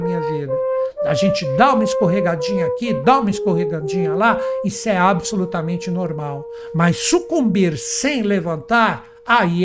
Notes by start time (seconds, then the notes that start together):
0.00 A#4
0.47 C5
0.96 D5
1.42 C5
2.35 B4
2.84 C5
3.04 A#4
3.29 G#4
3.79 G4
4.24 C5
4.71 A#4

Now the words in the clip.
minha vida a gente dá uma escorregadinha aqui, dá uma escorregadinha lá, isso é absolutamente normal. Mas sucumbir sem levantar, aí